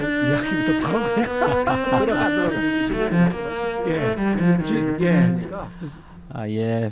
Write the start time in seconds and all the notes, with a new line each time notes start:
0.00 D4
0.41 D#4
0.82 A#3
1.25 B3
1.67 C4
2.10 D4
2.49 D#4
2.92 A3
3.11 F3
3.31 A#3
3.96 A3
4.17 G3
4.39 F3
4.59 D#3
5.00 F3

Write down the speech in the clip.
이야기부터 바로 그냥 들어가도록 하겠습니다. 진 의원님 한번 하시죠. 예. 국민들께서 듣고 예. 계시니까. 아, 예.